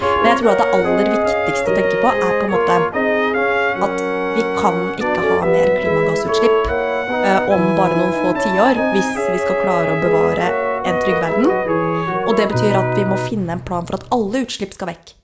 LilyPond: <<
  \new Staff \with { instrumentName = "trumpet" } { \time 4/4 \tempo 4 = 144 cis''4 fis''2 f''4 | dis''2 cis''4 dis''4 | f''4 fis''2. | d''4 e''2 cis''4 |
fis''2 gis''2 | a''4 gis''4 e''2~ | e''2 dis''4 e''8 dis''8 | cis''2 b'2 | }
  \new Staff \with { instrumentName = "horn" } { \time 4/4 gis'4 cis''4 dis''4. cis''8~ | cis''4 c''4 ais'4 gis'4~ | gis'4 ais'2. | fis'4 b'2 a'4 |
cis''4 b'2. | cis''4 dis''4 cis''2 | b'4 cis''4 b'2~ | b'4 ais'4 fis'2 | }
  \new Staff \with { instrumentName = "trombone" } { \time 4/4 f'4 ais'4 gis'2 | ais'4 gis'4 f'4 dis'4 | cis'1 | d'8 cis'8 b4 e'2~ |
e'4 dis'4 e'2~ | e'4 dis'4 gis'2~ | gis'4 fis'2 e'8 fis'8 | gis'4 fis'8 e'8 dis'2 | }
  \new Staff \with { instrumentName = "tuba" } { \time 4/4 cis'8 c'8 ais4 c'4 cis'4 | fis4 gis4 ais4 c'4 | cis'4 fis2. | b8 a8 g8 fis8 gis4 a4 |
ais4 b4 e4 e'8 dis'8 | cis'4 c'4 cis'2 | gis4 ais4 b8 ais8 gis8 fis8 | e4 fis4 b,2 | }
>>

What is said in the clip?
Men jeg tror at det aller viktigste å tenke på er på en måte at vi kan ikke ha mer klimagassutslipp eh, om bare noen få tiår hvis vi skal klare å bevare en trygg verden. Og det betyr at vi må finne en plan for at alle utslipp skal vekk.